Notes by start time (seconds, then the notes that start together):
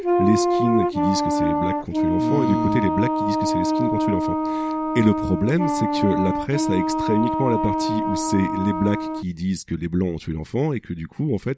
0.00 F4
0.90 D4
1.87 D#4
5.54 D4
6.47 D#4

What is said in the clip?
les skins qui disent que c'est les blacks qui ont tué l'enfant, et du Mm. côté les blacks qui disent que c'est les skins qui ont tué l'enfant. Et le problème, c'est que la presse a extrait uniquement la partie où c'est les blacks qui disent que les blancs ont tué l'enfant, et que du coup, en fait,